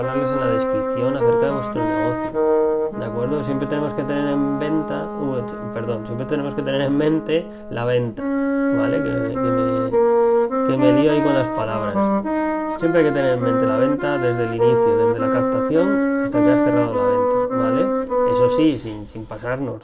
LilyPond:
\new Staff \with { instrumentName = "bassoon" } { \time 4/4 \tempo 4 = 103 c'2 ais8 gis8 dis'4 | dis4 gis2.~ | gis1~ | gis2 cis'2 |
c'4 ais4 c'8 d'8 dis'4 | gis8 g8 dis'4 f'4 c'4 | f'4 ais4 c'4 cis'4 | d'4 b4 c'4 b4 | }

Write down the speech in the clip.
hablarles en la descripción acerca de vuestro negocio. ¿De acuerdo? Siempre tenemos que tener en venta, perdón, siempre tenemos que tener en mente la venta, ¿vale? que me, que me lío ahí con las palabras. Siempre hay que tener en mente la venta desde el inicio, desde la captación hasta que has cerrado la venta, ¿vale? Eso sí, sin, pasarnos